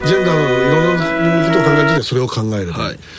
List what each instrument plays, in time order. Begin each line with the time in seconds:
0.00 cello B3, viola F#4, trumpet B4, clarinet D#5
0.98 cello C#4, viola E4, clarinet E5
1.49 trumpet A#4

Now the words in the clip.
ジェンダーのいろんなことを考えるときはそれを考えればいい、はい。